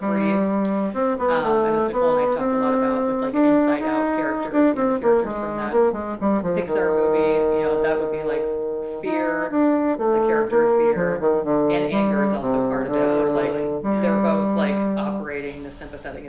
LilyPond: \new Staff \with { instrumentName = "bassoon" } { \time 4/4 \tempo 4 = 126 g2 c'8 b8 a4 | b4 c'2 d'4 | dis'4. d'8 c'8 ais8 gis4 | ais8 gis8 g8 f8 dis2~ |
dis2. dis'4 | d'4 a4 ais4 f8 dis8 | d4 g4 c4 d4~ | d4 g2. | }